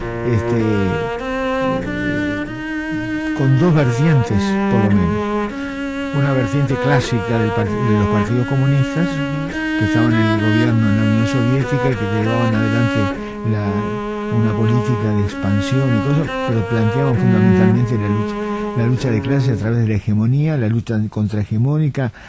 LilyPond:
\new Staff \with { instrumentName = "cello" } { \time 4/4 \tempo 4 = 98 ais,4 ais4 c'4 d'4 | dis'2 ais4 g4 | gis4 cis'2 b8 ais8~ | ais8 gis4 cis'2 dis'8~ |
dis'8 e'8 dis'8 cis'4. b8 ais8 | c'8 cis'4 gis2~ gis8~ | gis4 cis'4. c'8 ais4 | fis4 gis2 cis4 | }